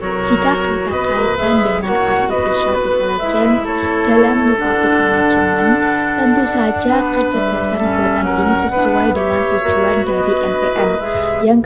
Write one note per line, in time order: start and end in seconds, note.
0.00 0.91 F#3
0.00 1.37 F#4
0.00 0.92 A#4
0.00 0.90 C#5
0.90 1.14 B3
0.90 1.81 B4
0.90 1.36 D#5
1.15 1.37 A#3
1.37 1.83 G#3
1.37 1.82 G#4
1.37 1.82 E5
1.81 2.28 A#3
1.81 3.20 F#4
1.81 2.27 C#5
1.81 2.29 F#5
2.28 3.20 B3
2.28 3.63 B4
2.28 2.74 D#5
2.74 3.19 B4
3.19 3.66 G#3
3.19 4.57 E4
3.19 3.65 E5
3.63 4.58 A3
3.63 6.84 A4
3.63 4.58 C#5
4.57 6.42 D3
4.57 7.77 D4
4.57 7.32 F#5
6.42 6.88 D4
6.88 7.33 B3
6.88 7.78 B4
7.32 8.20 G3
7.32 8.23 E5
7.78 8.71 C#4
7.78 8.24 A4
8.20 8.66 F#3
8.20 8.71 A#4
8.20 9.13 F#5
8.70 9.61 B3
8.70 9.14 D4
8.70 9.15 B4
9.13 9.60 G4
9.13 10.06 C#5
9.13 10.05 E5
9.61 10.04 A#3
9.61 10.98 F#4
10.04 10.73 B3
10.04 11.43 B4
10.04 11.00 D#5
10.75 10.98 A#3
10.99 11.45 G#3
10.99 11.45 G#4
10.99 11.45 E5